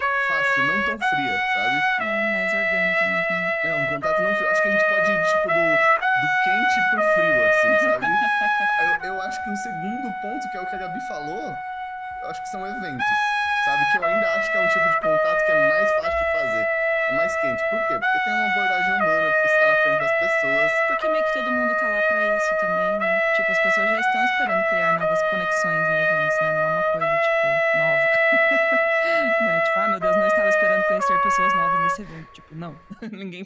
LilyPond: \new Staff \with { instrumentName = "trumpet" } { \time 4/4 \tempo 4 = 60 cis''4 fis''4 e''2 | dis''4. e''8 fis''4 dis''4 | gis''4 fis''2.~ | fis''4 gis''4 e''4 dis''4 |
e''2 fis''4 dis''4 | e''4 dis''2 e''4 | fis''8 e''8 dis''2 e''4~ | e''2 dis''4 cis''4 | }